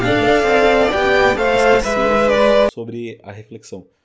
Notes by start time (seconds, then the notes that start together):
0.00 D4 A4 D5 F5
0.43 C4
0.92 B3 G4 G5
1.35 A3 A4 C5 F5
1.81 G#3 B4 E5
2.28 D5